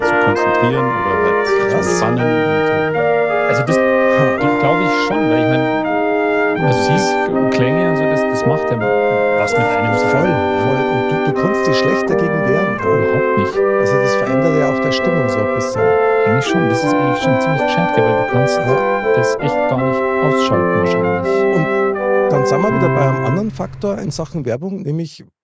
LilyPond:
<<
  \new Staff \with { instrumentName = "trumpet" } { \time 4/4 \tempo 4 = 82 ais'8 c''8 d''2 g''4 | f''4 dis''4 f''4 g''4 | f''4 g''4 dis''2 | f''2 g''4. dis''8~ |
dis''8 d''4 c''4 d''4 e''8~ | e''4. f''4 g''4.~ | g''2~ g''8 f''8 e''4 | d''8 e''16 f''16 e''4 d''8 c''4. | }
  \new Staff \with { instrumentName = "horn" } { \time 4/4 f'4 ais'2 dis''4 | d''4 c''4 ais'2 | gis'4 g'2. | c''4 ais'8 gis'8 g'2~ |
g'4. fis'4 b'4 c''8~ | c''2~ c''8 b'4 c''8 | d''8 c''8 d''8 b'8 c''8 d''8 g'4 | a'4 g'2. | }
  \new Staff \with { instrumentName = "trombone" } { \time 4/4 d'8 dis'8 f'4 g'8 gis'8 ais'4~ | ais'8 gis'8 g'4 f'4 dis'4~ | dis'4 d'4 dis'2~ | dis'4 d'2~ d'8 c'8~ |
c'8 g4 c'4 g'4.~ | g'4. a'4 g'8 f'8 e'8 | d'4 g'8 f'8 e'8 d'8 c'4~ | c'2 b4 e'4 | }
  \new Staff \with { instrumentName = "tuba" } { \time 4/4 ais4. gis8 g8 f8 dis4 | ais4 c'4 d'4 dis'4~ | dis'4 b4 c'4. ais8 | gis4 ais8 b2 c'8~ |
c'8 ais4 a4 g4 c'8~ | c'8 b4 a4 e'8 d'8 c'8 | b8 a8 b8 g8 a8 b8 c'4 | f4 g2 c4 | }
>>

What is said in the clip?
zu konzentrieren oder halt zu Krass. entspannen und so. Also das glaube ich schon, weil ich meine, Also Musik, Klänge und so, das, das macht ja was mit einem voll, mal, ja. voll. Und du, du kannst dich schlecht dagegen wehren. Ja? Überhaupt nicht. Also das verändert ja auch deine Stimmung so ein bisschen. Eigentlich schon. Das ist eigentlich schon ziemlich geschert, weil du kannst Ja. das echt gar nicht ausschalten wahrscheinlich. Und dann sind wir wieder bei einem anderen Faktor in Sachen Werbung, nämlich